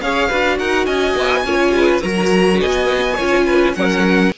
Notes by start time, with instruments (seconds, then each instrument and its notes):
0.00 cello C#4, viola G#4, violin C#5 F5
0.28 cello D4, viola F#4, violin B4
0.58 cello D#4, violin A#4 F#5
0.85 cello C#4, violin D#5 G#5
1.17 cello B3
1.44 cello C#4, viola F4, violin C#5
1.76 violin B4
2.01 cello F#3, viola F#4, violin A#4 A#5
2.60 cello B3, violin D#5 G#5
3.15 cello C#4, viola F4, violin C#5
3.45 violin B4
3.74 cello F#3, viola C#4, violin A#4 F#5